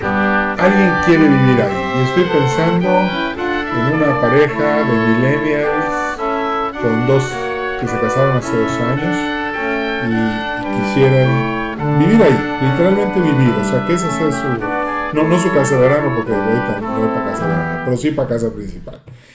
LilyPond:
<<
  \new Staff \with { instrumentName = "oboe" } { \time 4/4 \tempo 4 = 107 g'4 d''2 e''4 | fis''4 g''4 fis''8 e''8 d''4 | cis''2 d''4 e''4 | fis''2 d''4 e''4 |
fis''4 g''4 fis''4 g''4~ | g''4 fis''2. | e''2 d''4 cis''4 | d''8 cis''8 b'4 a'4 g'4 | }
  \new Staff \with { instrumentName = "oboe" } { \time 4/4 d'4 g'4 b'4 c''4~ | c''4 b'4 a'4. g'8 | a'2 g'8 fis'8 e'4 | d'4 cis''4 b'4 a'4~ |
a'2. b'4 | cis''4 a'2 b'4~ | b'4 a'8 g'8 fis'8 gis'8 a'4~ | a'4 g'4 e'2 | }
  \new Staff \with { instrumentName = "saxophone" } { \time 4/4 b4 d'4 g'2 | a'4 d'8 e'8 f'8 e'8 d'4 | e'2 d'4 a'4 | fis'2. e'4 |
d'4 a4 d'2 | e'4 d'2.~ | d'4 cis'4 d'4 e'4 | fis'8 e'8 d'4 c'4 b4 | }
  \new Staff \with { instrumentName = "double bass" } { \time 4/4 g4 b4 g4 c'4 | b8 a8 b8 cis'8 d'4 ais4 | a2 b4 cis'4 | d'4 ais4 b4 cis'4 |
d'4 cis'4 d'4 g4 | a4 d4 d'8 cis'8 b8 a8 | g4 a4 b4 a8 g8 | fis4 g4 a4 e4 | }
>>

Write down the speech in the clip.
alguien quiere vivir ahí. Y estoy pensando en una pareja de millennials con dos que se casaron hace dos años y, quisieran vivir ahí, literalmente vivir. O sea, que esa sea su. No, no su casa de verano, porque ahorita no es para casa de verano, pero sí para casa principal.